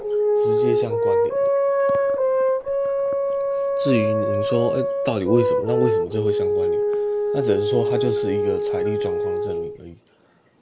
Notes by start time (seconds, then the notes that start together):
0.00 G#4
0.89 A#4
1.29 C#5
2.17 C5
2.63 C#5
5.24 B4
5.64 A4
6.09 G#4